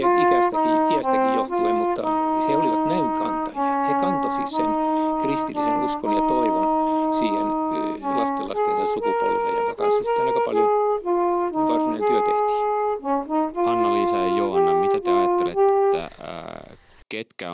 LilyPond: \new Staff \with { instrumentName = "saxophone" } { \time 4/4 \tempo 4 = 120 f'4 dis'4 c'4 f'4 | dis'2. cis'4~ | cis'4 dis'2 d'4 | dis'1 |
cis'4 gis'4 ais'4. gis'8 | ais'4 gis'4 f'4 dis'4 | gis'2 cis'8 dis'8 f'4~ | f'4 g'4 f'4 g'4 | }